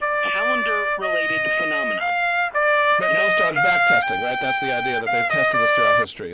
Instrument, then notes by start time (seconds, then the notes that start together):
trumpet
0.00 D5
1.01 D#5
1.99 F5
2.54 D5
3.00 D#5
3.55 F5
4.02 G5
5.06 F5
5.29 D#5
5.53 D5